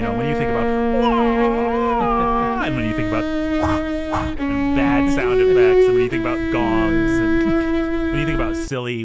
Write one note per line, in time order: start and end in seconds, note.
0.00 2.60 A#3
2.60 4.34 D#4
4.38 5.20 C#4
5.20 6.07 F#4
6.11 8.68 E4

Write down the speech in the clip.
know when you think about and when you think about and bad sound effects and when you think about gongs and when you think about silly